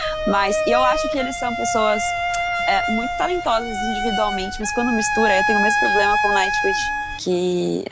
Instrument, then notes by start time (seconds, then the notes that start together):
violin
0.00 D#5
1.16 F5
3.47 F#5
4.62 G#5